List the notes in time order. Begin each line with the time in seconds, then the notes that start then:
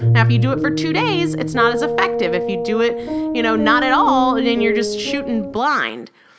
0.00 A#2
0.51 D#3
1.54 A#3
3.06 D#4
3.57 D4
4.04 C4
4.54 G#3
5.04 C#4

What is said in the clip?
Now, if you do it for two days, it's not as effective. If you do it, you know, not at all, then you're just shooting blind.